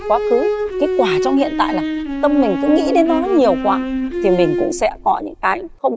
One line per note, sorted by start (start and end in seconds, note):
0.00 0.68 G#4
0.69 1.38 F#4
1.38 2.05 D#4
2.05 3.06 C#4
3.06 3.23 C4
3.24 3.41 A#3
3.42 4.10 C4
4.11 4.79 F4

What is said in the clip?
quá khứ. Cái quả trong hiện tại là tâm mình cứ nghĩ đến nó nhiều quá thì mình cũng sẽ có những cái không